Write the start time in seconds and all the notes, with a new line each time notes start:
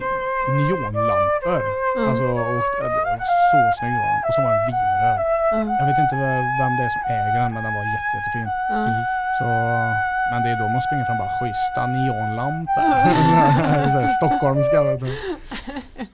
0.00 C5
0.93 D5
1.41 C5
2.35 C#5
2.81 D#5
3.04 F5
3.18 F#5
3.28 F5
3.76 G#5
4.23 E5
4.70 F#5
5.17 E5
5.66 F#5
6.11 G#5
7.02 F#5
7.51 G#5
8.43 F#5
12.66 G5
13.12 A5
13.62 F#5
14.53 D5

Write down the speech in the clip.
neonlampor. Ja. Alltså, och det var så snygg var den. Och så var den vinröd. Ja. Jag vet inte vem det är som äger den men den var jätte, jättefin. Mm. Så, men det är då man springer fram och bara schyssta neonlampor. Stockholmska.